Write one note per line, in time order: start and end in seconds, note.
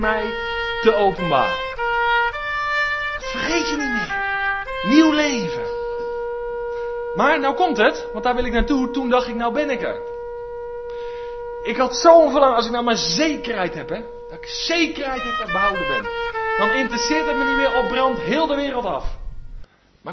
0.01 1.17 A#4
1.17 1.76 C5
1.77 2.32 A#4
2.32 3.19 D5
3.22 3.50 C5
3.50 3.78 A#4
3.78 4.07 G#4
4.08 4.66 G4
4.66 5.21 C5
5.21 15.12 A#4
15.16 15.45 D#5
15.47 15.73 D5
15.73 16.02 C5
16.03 16.32 A#4
16.33 16.90 A4
16.90 18.64 A#4